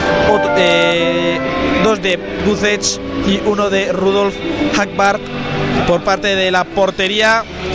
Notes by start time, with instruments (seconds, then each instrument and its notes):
0.00 tuba B3, trombone D4, horn D5, trumpet G5
0.46 trumpet F5
0.95 tuba C4, trombone E4, horn C5, trumpet E5
1.45 trombone F4
1.90 tuba G3, trombone G4, horn B4, trumpet D5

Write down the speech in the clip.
2 eh, de Gucech y 1 de Rudolf Hackbart por parte de la portería.